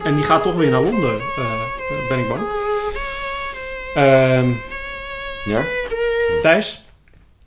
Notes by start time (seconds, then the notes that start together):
0.00 G#4
0.57 A#4
0.91 C5
1.19 C#5
1.78 C5
2.36 G#4
2.94 C#5
3.53 C5
4.70 C#5
5.57 B4
5.90 A#4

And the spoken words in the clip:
en die gaat toch weer naar Londen, eh, eh, ben ik bang. Ehm, ja? Thijs,